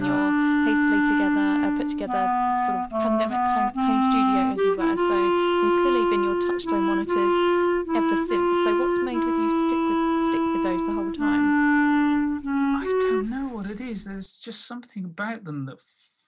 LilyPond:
\new Staff \with { instrumentName = "clarinet" } { \time 4/4 \tempo 4 = 145 d'1~ | d'4 b2 a4 | b4 c'2 g'8 e'8 | f'1 |
e'4 f'2 e'4 | f'2 e'2~ | e'2. d'4~ | d'2 cis'4 fis'4 | }